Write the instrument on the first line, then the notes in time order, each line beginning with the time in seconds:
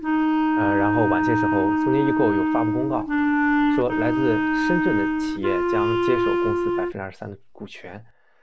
clarinet
0.00 D#4
3.06 D4
3.86 D#4
5.40 F4